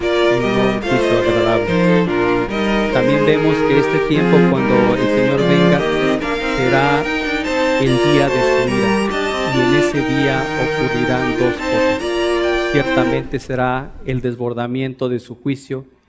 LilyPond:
<<
  \new Staff \with { instrumentName = "violin" } { \time 4/4 \tempo 4 = 145 d''4 dis''4 f''8 dis''8 d''4 | c''4 ais'4 dis''4 c''4 | ais'2 gis'4 ais'4 | c''4 d''4 dis''4 f''4~ |
f''4 g''4 a''4 ais''4 | a''4 ais''4 a''2 | g''1 | a''4 ais''4 g''2 | }
  \new Staff \with { instrumentName = "violin" } { \time 4/4 ais'2 c''4. ais'8~ | ais'8 a'8 f'4 ais'4. gis'8~ | gis'4 g'4 f'4 dis'4~ | dis'4 f'4 g'4 ais'4~ |
ais'2 c''4 d''4 | c''4 ais'4 dis''4 d''4 | ais'1 | c''4 d''2 c''8 ais'8 | }
  \new Staff \with { instrumentName = "viola" } { \time 4/4 f'4 g'4 f'2 | dis'4 d'4 dis'2~ | dis'2 c'4 ais4 | gis2 ais8 c'8 d'8 dis'8 |
f'8 d'8 dis'2 f'4 | fis'4 g'2 f'4 | dis'2. g'8 f'8 | dis'4 f'2 e'4 | }
  \new Staff \with { instrumentName = "cello" } { \time 4/4 ais4 g4 a4 ais4 | f4 ais,4 g4 gis4 | dis2 f4 g4 | gis4 f4 dis4 ais8 c'8 |
d'8 ais8 dis'8 d'8 c'4 ais4 | a4 g4 d'8 c'8 d'4 | dis'4 dis2 dis'8 d'8 | c'4 ais2 c'4 | }
>>